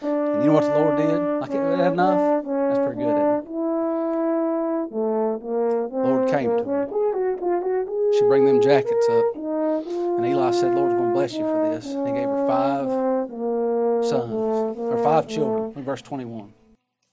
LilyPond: \new Staff \with { instrumentName = "horn" } { \time 4/4 \tempo 4 = 122 d'2. cis'4 | d'4 cis'4 d'4 e'4~ | e'2 a4 ais4 | c'4 ais8 cis'8 gis'8 fis'8 f'8 fis'8 |
gis'2 ais'4 dis'4 | f'2. dis'4 | cis'2 c'4 ais4~ | ais4 a4 ais4 a4 | }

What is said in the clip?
And you know what the Lord did? Like, is that enough? That's pretty good, isn't it? Lord came to her. She bring them jackets up. And Eli said, Lord's going to bless you for this. And he gave her five sons, or five children. Look verse 21.